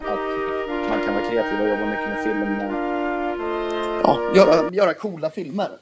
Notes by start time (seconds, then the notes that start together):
0.00 D#4 G4 A#4 D#5
0.66 D4 F4 F5
1.35 D#4 G5
2.66 D4 F4 F5
3.37 A3 C5 D#5
4.02 A#3 A#4 D5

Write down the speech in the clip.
Att man kan vara kreativ och jobba mycket med film. Eh, Ja, göra, göra coola filmer.